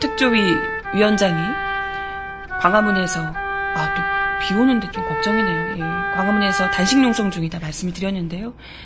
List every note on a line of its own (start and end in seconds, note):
0.00 0.82 A4
0.83 2.47 G4
2.48 3.31 F#4
3.33 4.93 G4
4.93 5.75 A4
5.79 7.43 G4